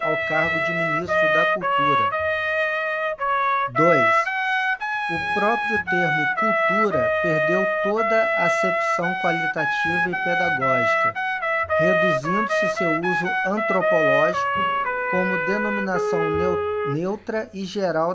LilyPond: \new Staff \with { instrumentName = "trumpet" } { \time 4/4 \tempo 4 = 113 e''2 dis''4 cis''4 | dis''2 cis''4 e''4 | fis''4 gis''2 fis''4 | e''4 dis''2 e''4~ |
e''4 fis''4 gis''4 fis''4 | e''4 fis''8 e''8 dis''4 cis''8 dis''8 | e''8 gis''8 fis''8 e''8 dis''4 cis''4 | b'2 gis'2 | }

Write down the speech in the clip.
ao cargo de ministro da Cultura. 2. O próprio termo cultura perdeu toda acepção qualitativa e pedagógica reduzindo-se seu uso antropológico como denominação neutra e geral